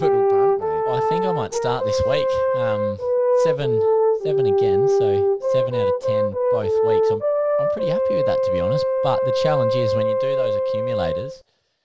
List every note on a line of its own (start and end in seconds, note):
0.00 0.59 G4
0.59 1.49 A4
1.52 1.78 A#4
1.78 2.98 C5
2.98 3.58 B4
3.61 4.20 A4
4.20 5.40 G4
5.40 5.70 C5
5.70 6.00 B4
6.02 6.32 C5
6.32 6.61 B4
6.61 7.20 A4
7.20 7.78 D5
7.78 11.38 C5